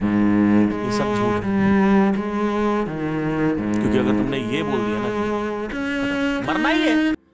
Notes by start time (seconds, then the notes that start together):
0.01 G#2
0.70 G#3
1.42 G3
2.15 G#3
2.86 D#3
3.57 G#2
4.27 G#3
5.71 C#4
6.44 D#4